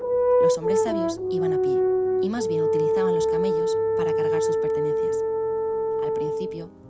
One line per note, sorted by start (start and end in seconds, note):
0.00 0.58 B4
0.61 0.87 A4
0.87 1.16 E4
1.16 2.33 F#4
2.36 6.70 A4